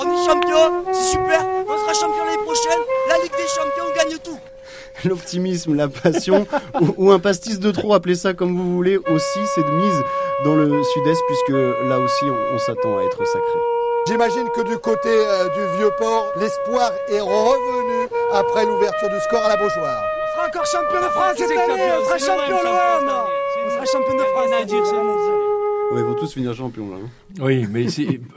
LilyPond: \new Staff \with { instrumentName = "saxophone" } { \time 4/4 \tempo 4 = 73 f'4 fis'4 gis'4 ais'8 c''8 | cis''4 c''2.~ | c''2. cis''4~ | cis''4 b'4 cis''4. b'8 |
ais'2 cis''2~ | cis''4 b'4 ais'4 dis''4~ | dis''4 d''4 ais'8 c''8 cis''4~ | cis''4 c''4 gis'2 | }